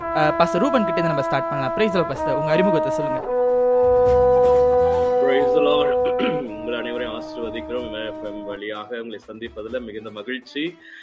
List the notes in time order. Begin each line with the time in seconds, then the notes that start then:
0.00 E4
2.15 D#4
3.24 B3
6.44 D#4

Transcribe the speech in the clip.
Uh, பாஸ்டர் ரூபன் கிட்டே நம்ம ஸ்டார்ட் பண்ணலாம். பிரைஸ் பாஸ்டர் உங்க அறிமுகத்தை சொல்லுங்க. உங்கள் அனைவரையும் ஆசிர்வதிக்கிறோம். வழியாக உங்களை சந்திப்பதில் மிகுந்த மகிழ்ச்சி.